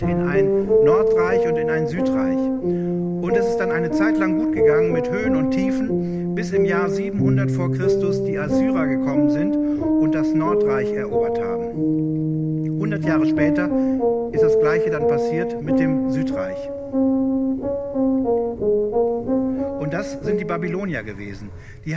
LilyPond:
\new Staff \with { instrumentName = "tuba" } { \time 4/4 \tempo 4 = 92 f8 g8 a4 ais4 c'4 | f4 ais4 dis'4 a8 b8 | c'4 f4 g4 c4 | g4 c'4 d'4 dis'4 |
gis4 ais4 dis2 | dis'8 d'8 c'8 ais8 a4 ais4 | c'4 cis'4 c'4 cis'8 c'8 | ais8 gis8 ais8 c'8 cis'4 gis4 | }